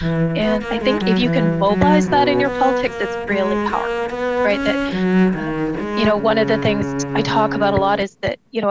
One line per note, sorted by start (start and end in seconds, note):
0.01 0.42 E3
0.42 0.61 B3
0.61 0.81 A#3
0.81 1.01 G#3
1.01 1.21 F#3
1.23 1.65 E3
1.69 2.07 F#3
2.07 2.45 B2
2.45 2.86 B3
2.86 3.27 A#3
3.29 3.70 G#3
3.70 4.09 A#3
4.09 4.50 B3
4.50 4.91 C#4
4.92 5.33 F#3
5.33 5.74 D#3
5.79 6.15 G#3
6.15 8.00 C#3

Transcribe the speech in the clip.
and I think if you can mobilize that in your politics, it's really powerful, right? That uh, you know, one of the things I talk about a lot is that, you know,